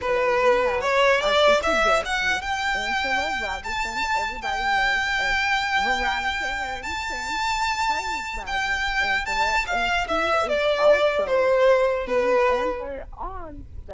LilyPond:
\new Staff \with { instrumentName = "violin" } { \time 4/4 \tempo 4 = 149 b'2 cis''4 d''4 | e''4 fis''4 g''2~ | g''4 a''2 g''4~ | g''1~ |
g''4 a''2.~ | a''4 g''2 a''4 | f''4 e''4 d''2 | c''2 b'2 | }